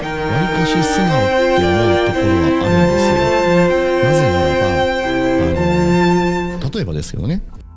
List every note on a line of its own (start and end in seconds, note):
0.00 0.54 D#3
0.00 1.32 D#4
0.00 1.07 A#4
0.00 2.63 G5
0.58 0.80 D#4
0.80 1.06 D4
1.07 1.61 C4
1.07 1.60 C5
1.37 2.13 F4
1.61 2.14 A#3
1.61 2.13 D5
2.13 2.66 C4
2.13 2.65 E4
2.13 6.61 C5
2.63 2.88 F3
2.63 5.02 F4
2.63 3.68 A5
2.88 3.15 G3
3.18 3.44 A3
3.45 3.69 F3
3.69 5.01 C4
3.69 5.53 G5
5.02 5.54 C3
5.02 5.54 E4
5.54 6.61 F3
5.54 6.59 F4
5.54 6.60 A5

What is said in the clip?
わりかし素直って思うところはあるんですよ。なぜならば、あの、例えばですけどね、